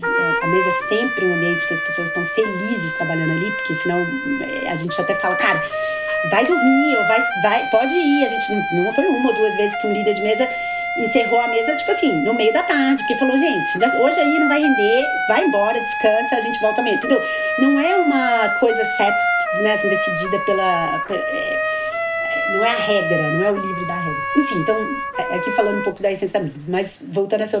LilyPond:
\new Staff \with { instrumentName = "trumpet" } { \time 4/4 \tempo 4 = 74 ais'8 c''8 d''2 c''4~ | c''2 d''4 dis''4 | f''4 g''2 gis''4 | f''1 |
gis''4 f''4 g''8 fis''8 gis''4~ | gis''4 dis''4 f''4 fis''8 f''8 | dis''4 cis''4 dis''4 e''4 | dis''4 cis''2 b'4 | }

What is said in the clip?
a mesa é sempre um ambiente que as pessoas estão felizes trabalhando ali, porque senão é, a gente até fala, cara, vai dormir, ou vai, vai, pode ir. A gente não, não foi uma ou duas vezes que um líder de mesa encerrou a mesa, tipo assim, no meio da tarde, porque falou, gente, hoje aí não vai render, vai embora, descansa, a gente volta amanhã, entendeu? Não é uma coisa set, né, assim, decidida pela. pela é, é, não é a regra, não é o livro da regra. Enfim, então, é, aqui falando um pouco da essência da mesa, mas voltando à sua